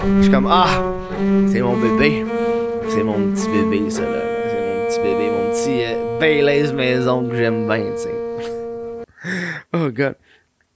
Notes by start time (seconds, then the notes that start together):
0.00 G3
0.57 F#3
1.16 G3
1.71 A3
2.26 A#3
2.84 A3
3.11 G3
3.39 A3
3.98 A#3